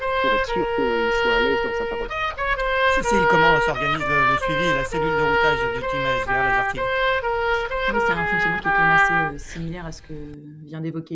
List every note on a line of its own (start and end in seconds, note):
0.00 0.47 C5
0.47 2.09 A#4
2.09 2.32 D#5
2.37 2.56 C#5
2.56 3.03 C5
3.03 3.73 A#4
3.74 3.97 D#5
3.99 4.41 D5
4.41 4.87 C5
4.91 5.81 A#4
5.81 6.26 C5
6.26 6.73 G4
6.76 7.22 C5
7.22 7.68 A#4
7.70 7.93 C5
7.93 8.15 A#4
8.15 8.61 G#4
8.64 9.33 G4